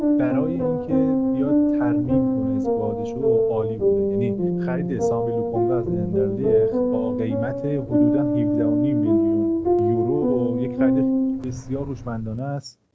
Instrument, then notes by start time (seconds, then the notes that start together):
tuba
0.00 D4
0.29 C4
0.59 B3
0.89 C4
1.46 D4
2.08 C4
2.64 A#3
3.20 A3
3.79 G3
4.38 F3
4.98 A#3
5.54 F4
5.85 F3
6.12 G3
6.43 A3
6.71 B3
7.29 C#4
7.91 D4
9.05 E4
9.65 F4
10.21 B3
10.77 C4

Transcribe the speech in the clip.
برای اینکه بیاد ترمیم کنه اسکوادشو عالی بوده. یعنی خرید سامبی لوکونگا از اندرلیخ با قیمت حدودا 17.5 میلیون یورو یک خرید بسیار هوشمندانه است.